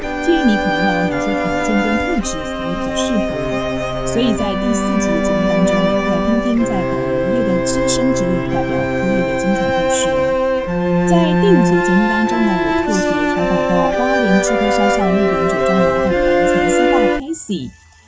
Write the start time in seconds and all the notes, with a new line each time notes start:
0.00 B3 D4 G4 G5
1.10 F5
2.18 C4 D#5
3.30 C3
4.35 G3 B3 D5
6.57 C3 E4 C5
8.48 C5 G5
9.54 C4
10.66 F3 F4 A5
11.72 F4
12.30 E4
12.84 D4 D5
13.38 C4
13.90 B3 G4 G5
14.46 F5
15.00 C4 E5
15.57 C5
16.07 D4 F4 F5
16.64 B4